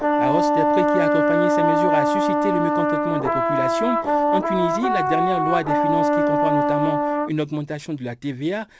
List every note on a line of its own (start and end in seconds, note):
0.00 3.24 D4
3.26 4.05 E4
4.05 4.42 D4
4.42 4.82 E4
4.82 5.63 F#4
5.67 7.29 D4